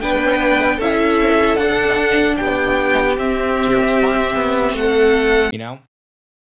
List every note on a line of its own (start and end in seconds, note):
0.00 0.78 B3
0.00 0.80 D4
0.00 0.76 B4
0.00 0.79 G5
0.76 1.57 C#4
0.76 1.60 E4
0.76 2.34 A4
0.76 1.56 E5
1.56 2.36 D4
1.56 3.17 D4
1.56 2.35 F#5
2.36 3.17 B3
2.36 4.75 G4
2.36 3.15 G5
3.17 4.34 C4
3.17 5.51 C4
3.17 4.76 E5
4.34 4.72 B3
4.72 5.51 A3
4.72 5.51 F#5
4.78 5.51 A4